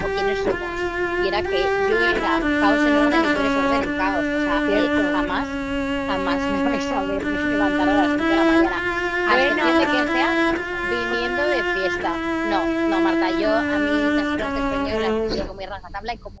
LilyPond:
\new Staff \with { instrumentName = "cello" } { \time 4/4 \tempo 4 = 125 g'4 f'2 g'4 | f'8 e'8 d'4. e'16 d'16 cis'4 | d'2. cis'4~ | cis'2. d'4~ |
d'4 e'4 f'2 | e'8 d'8 e'4 f'2~ | f'4 e'2. | d'2 cis'4 a4 | }